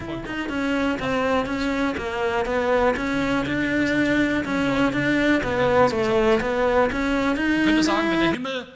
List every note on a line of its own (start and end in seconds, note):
0.00 0.24 E4
0.26 0.49 D#4
0.49 0.98 C#4
0.99 1.46 C4
1.46 1.95 C#4
1.97 2.45 A#3
2.45 2.94 B3
2.96 3.45 C#4
3.46 4.44 D4
4.44 4.92 C#4
4.92 5.42 D4
5.43 5.90 B3
5.90 6.40 A3
6.41 6.90 B3
6.91 7.36 C#4
7.36 7.85 D#4
7.85 8.34 E4